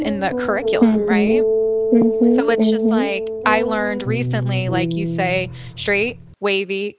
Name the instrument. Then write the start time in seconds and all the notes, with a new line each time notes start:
tuba
0.00 C#4
0.30 B3
0.61 A3
0.93 G#3
1.26 A3
3.43 B3
4.05 B2
4.68 E3